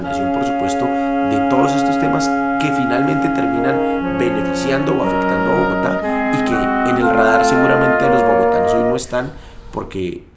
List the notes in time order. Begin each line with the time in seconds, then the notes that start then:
0.00 C#3 C#4 G#4 F5
3.52 D#3
4.00 F3 C#5
5.01 F#3 A#4 D#5
6.01 G#3 C4 G#4
6.50 F#4
6.99 A3 F4 F5
7.52 D#5
7.99 A#3 C#5
8.49 D#5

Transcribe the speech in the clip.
nación, por supuesto, de todos estos temas que finalmente terminan beneficiando o afectando a Bogotá y que en el radar seguramente los bogotanos hoy no están porque